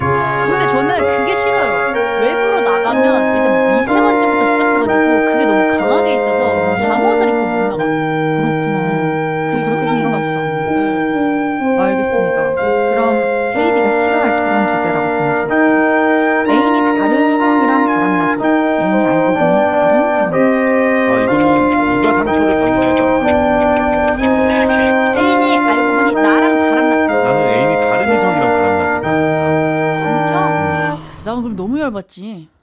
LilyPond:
<<
  \new Staff \with { instrumentName = "trumpet" } { \time 4/4 \tempo 4 = 62 cis''4 f''4 g''4 gis''4 | f''4 g''4 f''2 | g''1~ | g''4 f''2. |
g''4 ais''4. gis''8 g''4~ | g''4 dis''4 f''4 g''4~ | g''4 gis''8 g''8 f''4 g''4 | f''2 g''2 | }
  \new Staff \with { instrumentName = "horn" } { \time 4/4 gis'4 cis''2 c''4 | ais'2 c''4 ais'4~ | ais'1 | c''2 ais'2~ |
ais'2.~ ais'8 c''8 | d''4 c''4. ais'4 c''8 | d''4 c''4. ais'4. | c''4 ais'2. | }
  \new Staff \with { instrumentName = "trombone" } { \time 4/4 f'8 fis'8 gis'4 ais'4 dis'4 | f'4 dis'2 d'4 | dis'1~ | dis'2 d'2 |
dis'4 f'8 dis'8 f'4 dis'4 | d'4 g'4 f'4 dis'4 | d'4 dis'4 f'4 dis'4~ | dis'4 d'4 dis'4 d'4 | }
  \new Staff \with { instrumentName = "tuba" } { \time 4/4 cis4 cis'4 ais4 c'4 | d'4 dis'4 gis4 ais4 | dis2. dis'8 d'8 | c'8 ais8 gis4 ais2 |
dis'4 d'2 dis'4 | b4 c'4 d'4 dis'4 | b4 c'4 d'4 dis'4 | gis4 ais4 dis2 | }
>>